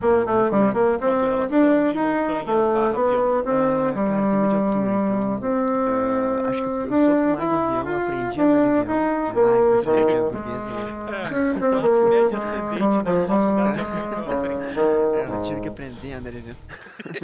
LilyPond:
\new Staff \with { instrumentName = "bassoon" } { \time 4/4 \tempo 4 = 122 ais8 a8 g8 ais8 c'4 d'4 | dis'4 a4 b4 c'4 | g2. c'4~ | c'2 d'4 e'4 |
f'4 d'4 dis'4 ais4 | dis4 gis2 cis'8 c'8 | ais4 gis4 g8 f8 g4 | gis4 cis4 dis4 gis,4 | }